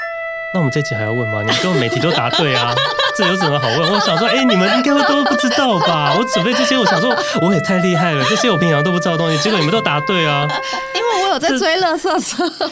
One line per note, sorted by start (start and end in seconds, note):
0.00 2.43 E5
2.44 4.07 D5
4.08 4.86 E5
4.86 5.68 D5
5.71 6.51 C5
6.51 7.32 D5
7.32 8.12 E5
8.12 9.52 D5
9.52 11.34 C5